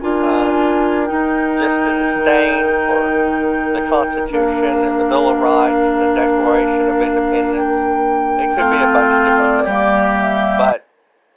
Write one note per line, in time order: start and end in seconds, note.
0.00 1.10 D4
0.00 1.06 F4
0.00 8.55 A#4
0.00 1.05 G#5
1.05 4.28 D#4
1.05 2.15 D#4
1.05 4.27 G5
2.15 4.29 D#3
4.29 8.57 A#3
4.29 8.57 D4
4.29 7.54 F5
7.54 9.37 G5
8.55 9.64 A3
8.55 9.67 C4
8.55 9.62 F4
9.37 10.18 D5
9.65 10.72 G3
9.65 10.72 A#3
9.65 10.72 G4
10.20 10.72 E5